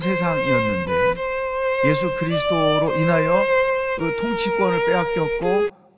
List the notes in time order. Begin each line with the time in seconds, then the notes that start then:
0.01 C5
0.86 B4
1.15 C5
2.30 D5
2.86 C5
3.98 A#4
5.42 G#4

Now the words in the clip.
세상이었는데 예수 그리스도로 인하여 그 통치권을 빼앗겼고